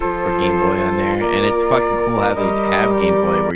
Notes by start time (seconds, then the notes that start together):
0.00 F3 F4 A4 C5
1.19 A#3 A#4 D5
2.34 G3 G4 D#5
2.93 D5